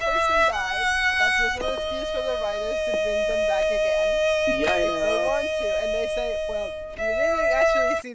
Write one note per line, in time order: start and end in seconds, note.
0.00 0.52 E5
0.52 1.59 F#5
1.60 6.96 D#5
6.97 8.02 E5